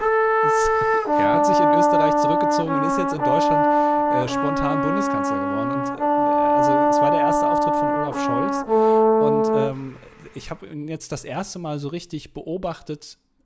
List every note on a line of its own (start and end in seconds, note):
0.00 1.06 A4
1.06 2.65 D4
2.65 3.18 C#4
3.20 4.26 D4
4.26 5.98 C#4
5.98 8.10 D4
8.13 8.65 C#4
8.65 9.72 A3